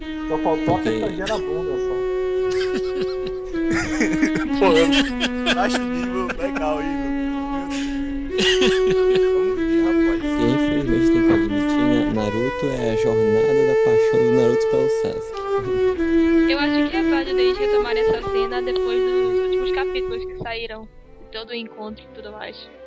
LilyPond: \new Staff \with { instrumentName = "viola" } { \time 4/4 \tempo 4 = 94 dis'2 fis'2~ | fis'4. e'8 dis'4 cis'4 | b2 cis'2~ | cis'4 fis'2 e'4 |
d'4 e'4 d'4 b'4 | a'1 | g'8 fis'8 e'4 d'8 e'8 fis'8 gis'8 | a'8 g'8 fis'2. | }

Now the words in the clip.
Só faltou Ok. a apertadinha na bunda só. Pô, baixo nível legal aí, Luke. Meu Deus. Vamos, rapaz. Que infelizmente tem que admitir, Na- Naruto é a jornada da paixão do Naruto pelo Sasuke. Eu acho que é válido eles retomarem essa cena depois dos últimos capítulos que saíram. todo o encontro e tudo mais.